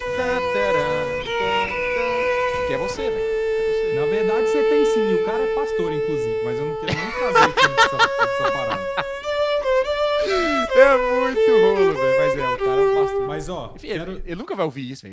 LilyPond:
\new Staff \with { instrumentName = "violin" } { \time 4/4 \tempo 4 = 143 b'2. ais'4 | b'2. a'4~ | a'1~ | a'1~ |
a'4 b'4 cis''2~ | cis''2 d''4 c''8 d''8~ | d''8 e''4 c''8 b'4 a'4 | g'8 c''4 b'8 g'2 | }